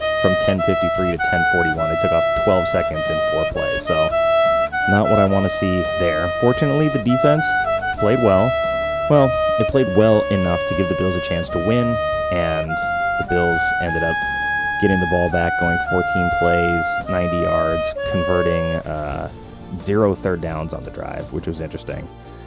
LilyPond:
\new Staff \with { instrumentName = "clarinet" } { \time 4/4 \tempo 4 = 102 dis''4 e''4 fis''4 e''4~ | e''4 dis''4 cis''8 dis''8 e''4 | fis''8 e''8 dis''2. | e''8 fis''8 e''16 fis''16 e''2 dis''8~ |
dis''8 cis''2. dis''8~ | dis''4. f''4 fis''4 gis''8~ | gis''2 fis''4 f''4~ | f''4 dis''4. cis''4. | }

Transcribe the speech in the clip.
from 10:53 to 10:41. They took off 12 seconds in four plays. So, not what I want to see there. Fortunately, the defense played well. Well, it played well enough to give the Bills a chance to win, and the Bills ended up getting the ball back, going 14 plays, 90 yards, converting uh, zero third downs on the drive, which was interesting.